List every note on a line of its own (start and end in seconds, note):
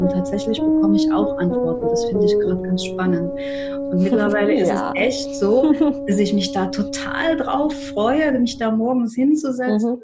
0.00 0.57 C#4
0.57 1.19 D#4
1.19 1.49 C#4
1.49 1.80 B3
1.81 2.12 A#3
2.13 2.44 G#3
2.44 3.04 F#3
3.04 8.61 C#4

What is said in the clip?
Und tatsächlich bekomme ich auch Antworten. Das finde ich gerade ganz spannend. Und mittlerweile ja. ist es echt so, dass ich mich da total drauf freue, mich da morgens hinzusetzen.